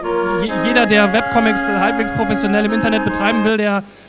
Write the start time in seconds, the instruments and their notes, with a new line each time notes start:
0.00 bassoon A#3, clarinet F4, oboe A#4, flute C#5
0.46 bassoon C4, clarinet D#4, oboe G#4, flute D#5
0.88 clarinet C#4, bassoon C#4, flute F5
1.77 bassoon C#3
2.22 bassoon C#4
2.41 flute F#5
2.65 bassoon C4, clarinet D#4, flute G#5
3.07 bassoon G#3, oboe C5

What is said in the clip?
jeder, der Webcomics halbwegs professionell im Internet betreiben will, der